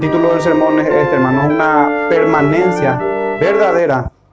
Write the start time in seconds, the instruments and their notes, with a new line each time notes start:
0.00 tuba D#3, trombone G4, horn D#5, trumpet A#5
0.44 tuba E4, horn C5
0.88 trombone F4, tuba F4, trumpet A5
1.29 tuba C#4, trombone E4, horn A4
1.48 trumpet G5
1.71 tuba D4, trombone D4, trumpet F5
2.12 tuba A3, trombone C#4, trumpet E5
2.37 tuba G3
2.55 tuba F3, trombone D4, trumpet F5
2.76 trumpet G5
2.98 tuba G3, horn A#4, trumpet E5
3.39 tuba A3, trombone C#4, horn A4
3.64 horn G4